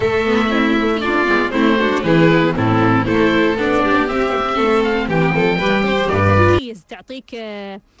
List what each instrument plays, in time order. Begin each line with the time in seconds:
0.00 viola A3, double bass A3, violin A4, oboe E5
0.25 viola B3
0.48 viola C4, violin E4
0.80 viola A3
1.00 viola D4, violin F4, oboe D5
1.27 double bass G#3, viola B3
1.50 double bass A3, viola C4, violin E4, oboe C5
1.79 viola D4, violin F#4
2.03 double bass E3, viola E4, violin G#4, oboe B4
2.53 double bass A2, viola C4, violin E4, oboe A4
3.04 double bass A3, viola E4, violin A4, oboe C5
3.56 double bass B3, viola D4, oboe D5
3.83 violin G4
4.07 double bass C4, viola C4, oboe E5
4.55 double bass A3, violin A4
4.83 oboe F5
5.08 double bass E3, violin G4, oboe G5
5.34 double bass F3, violin A4
5.58 double bass G3, viola G4, violin B4
5.86 violin C5
6.08 double bass G2, violin B4, oboe D5
6.37 viola F4